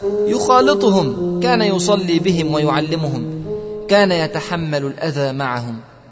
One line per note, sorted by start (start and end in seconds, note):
0.01 0.58 G#3
0.58 1.15 G3
1.15 2.30 F3
2.30 3.44 D#3
3.44 4.59 G#3